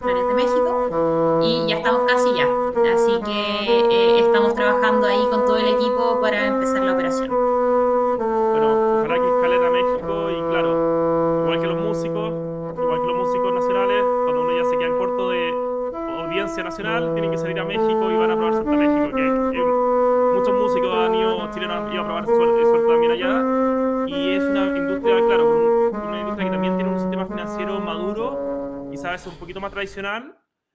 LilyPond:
\new Staff \with { instrumentName = "bassoon" } { \time 4/4 \tempo 4 = 66 b4 e4 b4 ais8 gis8 | ais4 b2 c'4 | b4 a4 b4 e4~ | e2 b2~ |
b4. e'4 e4 a8~ | a8 d'8 c'8 b4. a8 gis8~ | gis8 ais4 c'4 cis'4 ais8~ | ais8 gis8 fis4 gis4 cis4 | }